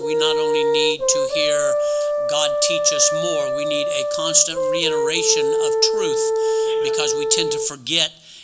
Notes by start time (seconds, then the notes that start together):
0.00 A#4
0.99 C5
1.29 D5
4.52 C5
4.82 A#4
5.13 A4